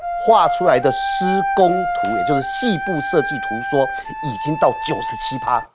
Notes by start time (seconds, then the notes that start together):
0.00 F5
0.81 G5
1.62 F5
2.40 G5
4.03 A5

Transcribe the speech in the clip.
画出来的施工图，也就是细部设计图，说已经到九十七趴。